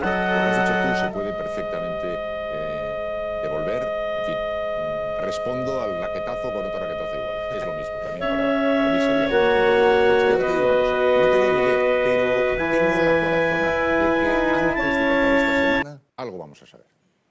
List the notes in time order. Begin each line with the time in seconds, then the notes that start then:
0.00 F#3 A4 D#5 F#5
1.11 G#3 G#4 C5 D#5
8.18 C#4 C#5 E5
9.30 A#3 F#4 F#5
10.36 B3 B4 D#5
12.57 E3 E4 G#5
13.63 E4
14.23 D#4
14.74 C#4 C#5 A5